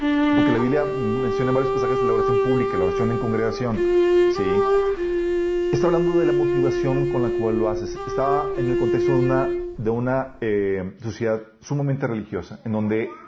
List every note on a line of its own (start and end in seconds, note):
0.00 0.57 D4
0.57 3.72 G4
3.76 4.34 F4
4.34 4.94 G4
4.97 7.95 F4
7.95 8.54 G4
8.54 9.74 F4